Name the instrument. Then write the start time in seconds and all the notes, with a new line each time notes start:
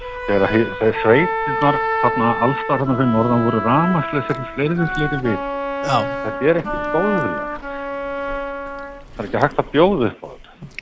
oboe
0.00 B4
0.93 A4
2.84 E4
4.76 F#4
5.22 C#4
6.63 D4
7.61 C#4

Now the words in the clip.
Þegar sveitirnar þarna allstar þarna fyrir norðan voru rafmagnsleysir í fleiri við fleiri. Já. Þetta er ekki góðulegt. Það er ekki hægt að bjóða upp á þetta.